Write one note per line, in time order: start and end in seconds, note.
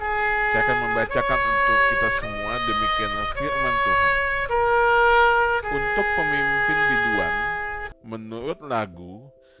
0.00 1.10 G#4
1.10 2.21 C#5
2.21 3.34 D#5
3.35 4.48 C#5
4.49 5.62 A#4
5.62 7.89 G#4